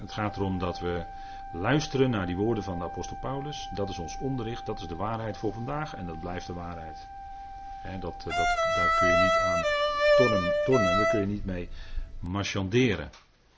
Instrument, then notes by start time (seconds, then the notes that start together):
violin
0.00 G5
8.30 F5
8.56 E5
9.62 D5
10.72 E5